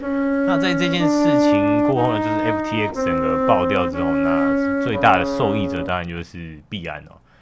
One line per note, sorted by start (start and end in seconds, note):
0.00 0.98 C#4
0.98 1.94 D4
1.94 2.93 D#4
2.94 3.92 C4
3.92 4.90 C#4
4.91 5.89 C#3